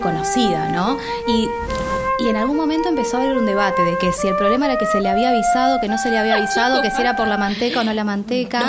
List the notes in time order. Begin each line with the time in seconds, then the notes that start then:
0.00 G4
0.84 A#4
1.67 C5
2.52 A#4
3.33 C5
4.16 D5
4.60 D#5
5.02 F5
5.87 G5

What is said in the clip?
conocida, ¿no? Y y en algún momento empezó a haber un debate de que si el problema era que se le había avisado, que no se le había avisado, que si era por la manteca o no la manteca.